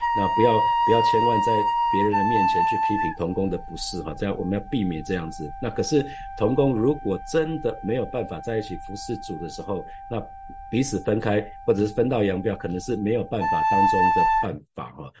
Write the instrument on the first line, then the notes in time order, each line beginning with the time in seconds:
flute
0.00 A#5
2.11 A5
3.14 G5
13.39 A5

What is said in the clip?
那不要不要千万在别人的面前去批评同工的不是哈。这样我们要避免这样子。那可是同工如果真的没有办法在一起服侍主的时候，那彼此分开或者是分道扬镳，可能是没有办法当中的办法哈。